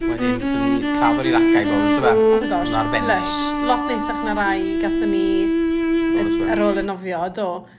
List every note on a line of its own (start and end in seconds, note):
0.01 0.18 E4
0.18 0.38 B3
0.40 0.81 C#4
0.81 1.21 D4
1.23 1.63 E4
1.63 2.01 D4
2.01 2.41 A3
2.41 4.44 D4
4.44 6.87 E4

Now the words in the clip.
Wedyn, gatho ni claddo'n i'r acau bowls, dy fe? Oh my gosh, lush. Lot neisach na rai gatho ni ar ôl y nofio, do.